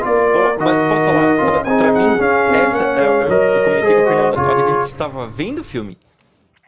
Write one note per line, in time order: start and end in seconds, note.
0.00 0.57 A#3
0.00 0.54 F4
0.00 1.66 A#4
0.00 0.58 D5
0.57 1.11 D#3
0.57 1.37 F#4
0.57 1.63 D#5
1.11 1.38 D#4
1.37 1.65 C#4
1.37 1.64 F4
1.63 2.19 C4
1.63 2.18 D#4
1.63 2.74 G#4
1.63 1.90 G#5
1.94 2.21 F#5
2.18 3.26 C#4
2.18 2.47 C#4
2.18 2.74 F5
2.49 2.72 C4
2.72 2.98 A#3
2.72 3.82 C#5
2.72 3.00 F#5
2.98 3.25 G#3
2.98 3.27 F5
3.28 3.80 F#3
3.28 3.82 A#4
3.28 4.36 D#5
3.80 4.34 G#3
3.80 4.05 G#4
3.80 4.36 C5
4.05 4.32 F#4
4.35 4.91 C#3
4.35 4.89 F4
4.35 4.90 G#4
4.35 4.90 C#5